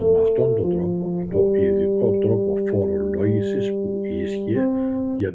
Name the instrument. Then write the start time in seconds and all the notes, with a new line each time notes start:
tuba
0.00 A3
0.62 F3
1.32 G3
4.54 C4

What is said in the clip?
με αυτόν τον τρόπο το ειδικό τρόπο φορολόγησης που ίσχυε για